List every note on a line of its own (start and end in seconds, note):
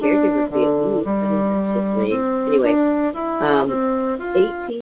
0.00 0.49 D4
0.49 1.02 D3
1.04 2.09 G3
2.09 2.61 C4
2.62 3.13 D4
3.13 3.66 E4
3.67 4.18 C4
4.18 4.70 F4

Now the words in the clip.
caregiver fee at least. I mean, that's just lame. Anyway, um, eighteen